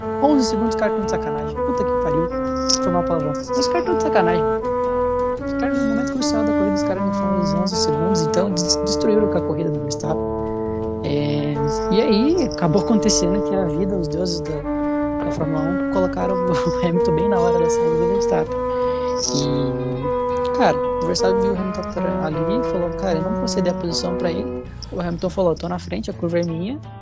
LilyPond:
\new Staff \with { instrumentName = "bassoon" } { \time 4/4 \tempo 4 = 78 a2 b4 c'4~ | c'8 b8 a4 b4 cis'4 | d'4 g4 a4 d4~ | d4 a,2 a4 |
d2. d'4 | cis'4 b4 ais2 | b4 b,4 b4. ais8 | gis8 fis8 e4 fis4 b,4 | }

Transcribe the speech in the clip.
11 segundos estão de sacanagem. Puta que pariu. Foi mal palavrão. Mas estão de sacanagem. Cara, no momento crucial da corrida, os caras me faz 11 segundos, então destruíram com a corrida do Verstappen. É, e aí acabou acontecendo que a vida, os deuses da, da Fórmula 1 colocaram o Hamilton bem na hora da saída do Verstappen. E, cara, o Verstappen viu o Hamilton ali e falou: Cara, eu não vou ceder a posição para ele. O Hamilton falou: Tô na frente, a curva é minha,